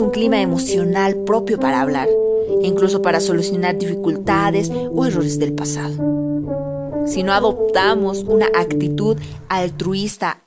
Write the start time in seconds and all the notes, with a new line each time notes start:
0.00 B3
0.22 C4
0.67 G3
1.57 C4
2.02 A3
2.47 G3
4.25 E3
4.69 B3
4.90 E3
5.12 D3
5.98 D4
6.46 C#4
6.91 D4
7.14 C#4
7.35 B3
7.56 A3
7.80 G3
8.26 A3
8.67 D3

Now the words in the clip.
un clima emocional propio para hablar, incluso para solucionar dificultades o errores del pasado. Si no adoptamos una actitud altruista,